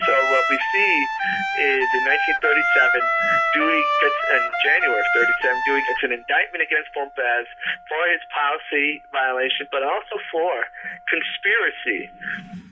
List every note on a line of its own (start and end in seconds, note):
0.00 0.59 E5
0.59 1.19 A5
1.19 1.79 G5
1.79 2.08 A5
2.08 2.38 G5
2.42 2.99 F5
2.99 3.59 E5
3.59 4.18 D5
4.18 4.48 E5
4.52 4.63 F5
4.63 4.78 G5
4.79 5.39 F5
5.40 6.00 A5
6.00 12.55 F5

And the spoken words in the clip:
so what we see is in 1937, Dewey gets, in January of 37, Dewey gets an indictment against Pompez for his policy violation, but also for conspiracy